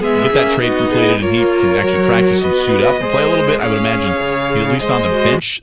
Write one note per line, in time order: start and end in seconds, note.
0.00 0.30 G#3
0.00 0.30 B3
0.00 0.60 G#4
0.00 0.60 E5
0.30 0.59 A#3
0.30 0.60 C#4
0.59 1.19 B3
0.59 1.20 D#4
0.59 0.89 F#4
0.59 1.20 D#5
0.89 1.19 G#4
1.19 1.79 A#3
1.19 1.79 F4
1.19 2.40 A#4
1.19 2.39 C#5
1.79 2.42 F#3
1.79 2.99 F#4
2.39 3.01 B3
2.39 3.00 B4
2.39 3.59 D#5
3.00 3.61 G#3
3.00 5.10 G#4
3.00 3.60 C5
3.60 4.20 C#4
3.60 4.79 C#5
3.60 4.79 F5
4.20 4.80 C#3
4.79 5.40 G#3
4.79 5.39 C5
4.79 5.39 D#5
5.10 5.40 F#4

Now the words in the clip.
get that trade completed and he can actually practice and suit up and play a little bit, I would imagine he's at least on the bench